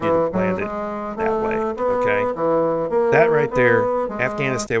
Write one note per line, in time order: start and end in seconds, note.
0.00 0.29 E3
0.32 0.59 F#3
0.59 1.16 G#3
1.16 1.74 A3
1.76 2.34 B3
2.35 2.89 E3
2.89 3.48 A#3
3.50 4.08 B3
4.08 4.66 G#3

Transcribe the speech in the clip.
you'd have planned it that way. Okay. That right there, Afghanistan